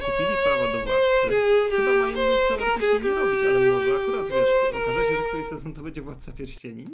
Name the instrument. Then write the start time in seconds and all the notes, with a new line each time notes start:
violin
0.00 C#5
0.86 C5
1.29 G#4
1.70 G4
2.15 C5
2.58 A#4
2.80 G#4
3.02 G4
4.30 C5
4.71 A#4